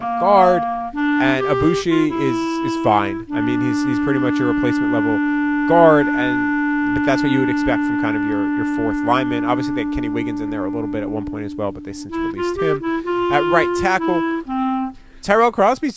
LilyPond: \new Staff \with { instrumentName = "clarinet" } { \time 4/4 \tempo 4 = 129 ais2 d'4 g'4 | f'8 e'2~ e'8 d'4~ | d'1~ | d'1~ |
d'1~ | d'1~ | d'2 e'8 f'8 g'8 e'8 | f'2 e'4 c'4 | }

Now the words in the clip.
a guard. And Aboushi is is fine. I mean, he's he's pretty much a replacement level guard, and but that's what you would expect from kind of your your fourth lineman. Obviously, they had Kenny Wiggins in there a little bit at one point as well, but they since released him. At right tackle, Tyrell Crosby's